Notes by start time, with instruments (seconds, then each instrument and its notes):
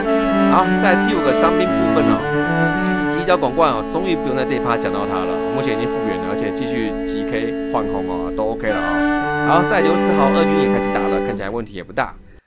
0.00 cello A3, viola C#4, saxophone A4, clarinet E5
0.31 cello G3
0.58 cello F#3, viola D4, clarinet F#5
0.83 cello G3
1.13 cello A3, clarinet E5
1.65 cello A2, viola C#4
2.18 cello D3, viola D4, clarinet F#5
2.46 cello E3
2.74 cello F#3
3.00 cello D3
3.26 cello A3, viola C#4, clarinet E5
8.67 viola D4, cello D4, clarinet F#5
9.21 cello D3
9.75 cello G3, saxophone G4, clarinet B4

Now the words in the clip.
好，在第五个伤兵部分哦，犄角广冠哦，终于不用在这一趴讲到他了，目前已经复原了，而且继续 GK 换红哦，都 OK 了啊。好，在刘思豪二军也开始打了，看起来问题也不大。